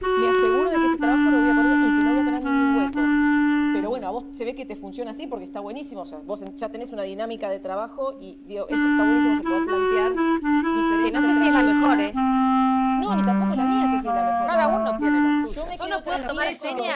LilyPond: \new Staff \with { instrumentName = "clarinet" } { \time 4/4 \tempo 4 = 124 fis'4. e'8 d'2~ | d'4 cis'4 d'2 | cis'1~ | cis'1~ |
cis'2 d'4. e'8 | fis'4 e'8 d'8 e'4 d'4~ | d'4 c'2 g4 | c'4 ais4 a4 d'4 | }